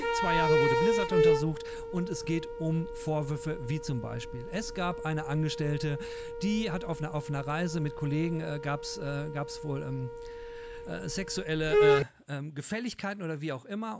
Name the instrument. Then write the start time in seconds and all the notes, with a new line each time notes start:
violin
0.00 A#4
1.08 A4
1.43 A#4
11.70 G#4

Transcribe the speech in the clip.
Zwei Jahre wurde Blizzard untersucht und es geht um Vorwürfe wie zum Beispiel. Es gab eine Angestellte, die hat auf einer, auf einer Reise mit Kollegen, äh, gab es äh, wohl... Ähm, äh, sexuelle äh, äh, Gefälligkeiten oder wie auch immer.